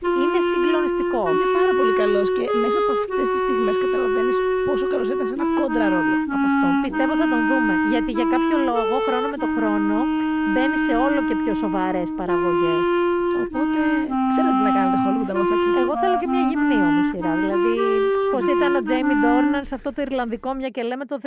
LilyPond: \new Staff \with { instrumentName = "clarinet" } { \time 4/4 \tempo 4 = 98 f'2 fis'2 | gis'4 fis'2.~ | fis'8. e'8 dis'4 cis'4 dis'8.~ | dis'4~ dis'16 e'4 a'4 dis'8.~ |
dis'1 | f'2 dis'4 c'4~ | c'4 f'4 ais8 c'8 d'4 | dis'8 f'8 g'4 f'8. dis'16 d'4 | }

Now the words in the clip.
είναι συγκλονιστικός. Είναι πάρα πολύ καλός και μέσα από αυτές τις στιγμές καταλαβαίνεις πόσο καλός ήταν σε ένα κόντρα ρόλο από αυτόν. Που... Πιστεύω θα τον δούμε. Γιατί για κάποιο λόγο, χρόνο με το χρόνο, μπαίνει σε όλο και πιο σοβαρές παραγωγές. Οπότε ξέρετε τι να κάνετε Hollywood να μας ακούτε. Εγώ θέλω και μια γυμνή όμως σειρά. Δηλαδή, πώς ήταν ο Τζέιμι Ντόρναν σε αυτό το Ιρλανδικό, μια και λέμε το The